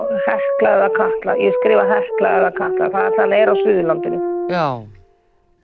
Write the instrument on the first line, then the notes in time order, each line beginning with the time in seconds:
horn
0.00 C#5
0.79 A4
1.25 B4
2.08 A4
2.28 G4
2.53 F#4
2.94 A4
3.35 G4
3.79 F4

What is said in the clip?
hekla eða katla. Ég skrifa hekla eða katla. Það þannig er á Suðurlandinu. Já,